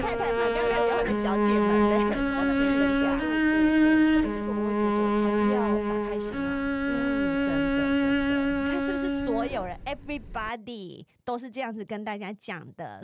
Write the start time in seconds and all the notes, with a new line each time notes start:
0.00 A#3
1.07 G#3
2.13 C#4
3.19 D#4
4.23 G#3
6.32 C#4